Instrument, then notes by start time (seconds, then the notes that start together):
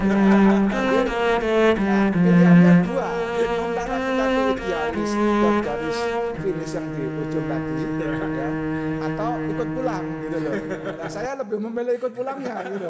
cello
0.00 G3
0.72 C4
1.06 A#3
1.41 A3
1.77 G3
2.14 F3
2.84 A#3
3.86 C4
4.58 A#3
4.94 G#3
5.63 A#3
6.37 D#3